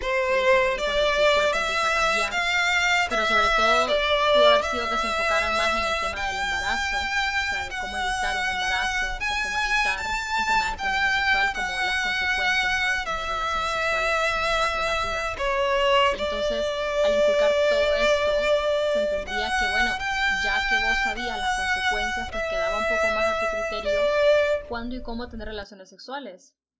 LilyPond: \new Staff \with { instrumentName = "violin" } { \time 4/4 \tempo 4 = 78 c''4 d''4 e''4 f''4 | e''4 d''4 e''2 | g''2 fis''2 | gis''4 a''4 g''4 fis''4~ |
fis''4 e''2. | cis''4 d''2.~ | d''4 fis''4 g''4. fis''8~ | fis''4 e''2 d''4 | }